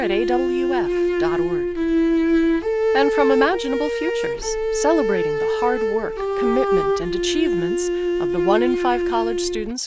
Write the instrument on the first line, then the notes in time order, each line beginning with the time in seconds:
viola
0.00 F4
1.76 E4
2.61 A4
3.51 A#4
4.42 A4
6.16 G4
7.02 F4